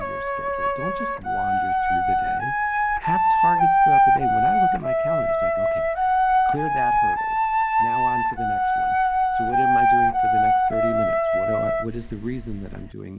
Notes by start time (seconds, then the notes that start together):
0.00 C#5
1.23 F#5
2.39 G#5
3.02 A5
3.59 G5
4.18 F#5
4.82 E5
5.95 F#5
6.56 G#5
7.15 A5
8.35 F#5
9.52 G5
10.11 F#5
10.69 E5